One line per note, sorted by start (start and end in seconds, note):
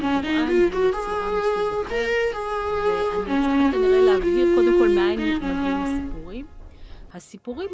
0.00 0.23 C#4
0.23 0.46 D#4
0.47 0.71 F4
0.72 0.92 F#4
0.92 1.86 G#4
1.90 2.32 A#4
2.32 3.26 G#4
3.26 3.72 C#4
3.72 4.19 F#4
4.22 5.16 F4
5.18 5.40 D#4
5.40 6.10 C#4